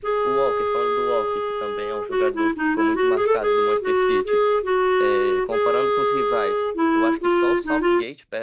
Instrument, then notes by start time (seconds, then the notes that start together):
clarinet
0.02 G#4
2.09 F#4
2.33 E4
2.56 D#4
2.75 E4
2.95 F#4
3.16 G#4
3.26 A4
3.40 G#4
3.81 F#4
4.24 G#4
4.63 F#4
5.49 G#4
6.75 E4
7.20 F4
7.63 D#4
7.81 F4